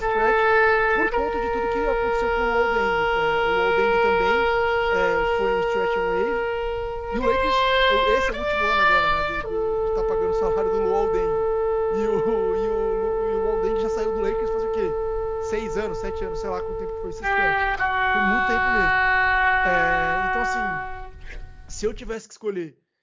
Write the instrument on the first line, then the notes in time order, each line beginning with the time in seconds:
oboe
0.00 A4
1.12 A#4
7.21 C5
8.32 D5
9.44 A4
17.22 G4
17.78 F#4